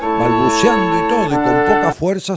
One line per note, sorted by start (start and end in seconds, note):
0.00 1.28 A3
0.00 1.28 E4
0.00 1.29 C#5
0.00 1.28 A5
1.28 1.92 D3
1.28 1.92 D4
1.28 1.92 A4
1.28 1.92 F#5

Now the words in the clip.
balbuceando y todo, y con poca fuerza